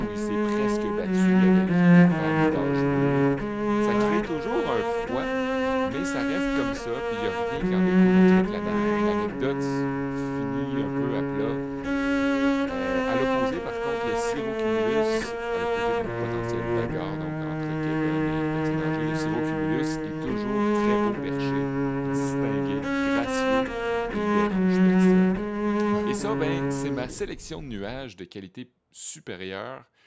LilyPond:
\new Staff \with { instrumentName = "cello" } { \time 4/4 \tempo 4 = 71 gis4~ gis16 fis8. f8 dis8 cis4 | gis4 ais4 c'4 cis'4 | ais4 fis4 gis4 cis4~ | cis2 cis'4 c'4 |
ais4 a4 ais4 ais,4 | dis1 | gis4 cis2 cis'8 c'8 | ais8 gis8 fis4 gis4 cis4 | }